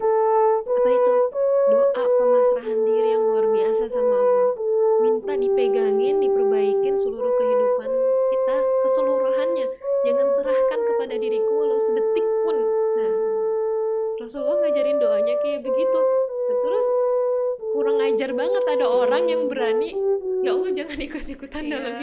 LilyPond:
\new Staff \with { instrumentName = "horn" } { \time 4/4 \tempo 4 = 92 a'4 b'4 cis''4 b'4 | a'2 b'4 a'4 | g'2. b'4 | c''2. cis''4 |
c''8 ais'8 a'2.~ | a'2 d''2 | c''4 b'2 a'4 | b'2 a'8 g'8 fis'4 | }